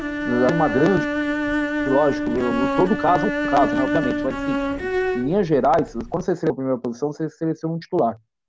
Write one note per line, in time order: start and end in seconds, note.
0.00 2.38 D4
2.40 2.86 C#4
2.86 4.29 D4
4.30 4.78 C#4
4.79 5.27 F#4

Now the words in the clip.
uma grande, lógico, todo caso é um caso, né, obviamente, mas assim, em linhas gerais, quando você seleciona a primeira posição, você seleciona um titular.